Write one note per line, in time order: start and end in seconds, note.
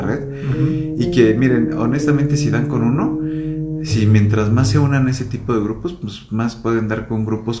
0.00 0.48 C#3
0.50 0.99 D#3
1.01 1.45 F3
1.45 1.94 D#3
1.98 2.90 D3
2.90 3.87 D#3
3.89 4.86 G#2